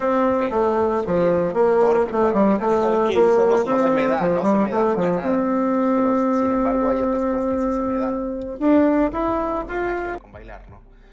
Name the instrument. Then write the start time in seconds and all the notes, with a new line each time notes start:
bassoon
0.00 C4
0.50 A3
1.06 F3
1.53 A#3
2.12 A3
2.33 G3
2.59 A3
3.14 A#3
3.65 C4
4.20 F3
4.42 G3
4.71 A3
4.96 F3
5.21 C4
8.59 D4
9.12 E4
9.68 F4